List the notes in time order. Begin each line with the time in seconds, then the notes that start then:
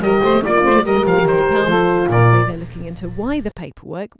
0.00 G3 G4 A#4 D#5
0.23 A3 C5
0.42 A#3 F4 D5
0.63 A3 C5
0.84 G3 G4 A#4 D#5
1.05 F3 F5
1.25 D#3 C5
1.65 F3 F4 A4
2.08 A#2 A#4 D5